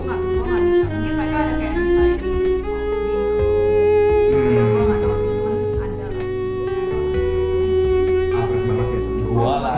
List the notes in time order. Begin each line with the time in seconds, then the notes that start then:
0.00 F#4
0.45 F4
0.88 D#4
1.74 F4
2.20 F#4
2.62 G#4
6.09 F#4